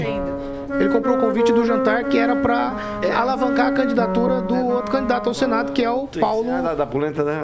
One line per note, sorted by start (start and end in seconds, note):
0.00 0.67 C#3
0.67 1.01 C#4
1.02 1.35 C4
1.35 1.66 A#3
1.66 1.99 C4
2.00 2.66 C#4
2.68 3.35 G#3
3.35 3.97 C#4
3.97 4.63 F#3
4.67 5.34 G#3
5.35 6.02 C#3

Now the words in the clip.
ainda. Ele comprou o convite do jantar que era pra É. alavancar a candidatura do outro candidato ao Senado, que é o Paulo. Ah, da, da polenta, né?